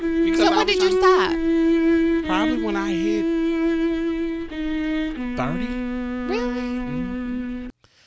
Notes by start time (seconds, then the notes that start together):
0.00 E4
0.66 F#4
1.27 E4
2.23 D#4
2.55 E4
4.50 D#4
5.16 B3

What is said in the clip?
Because so I when did you stop? Probably when I hit thirty. Really?